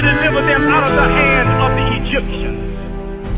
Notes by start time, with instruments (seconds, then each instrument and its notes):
0.00 tuba B2, cello D4, oboe G#4, trumpet B4
0.28 tuba C3, cello E4, trumpet A4, oboe A4
0.55 tuba D3, cello D4
0.70 cello C4, trumpet B4
0.83 tuba E3, cello B3, oboe E4, trumpet G#4
1.12 cello C4
1.29 cello D4
1.42 tuba A2, cello C4, trumpet A4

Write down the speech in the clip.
deliver them out of the hand of the Egyptians.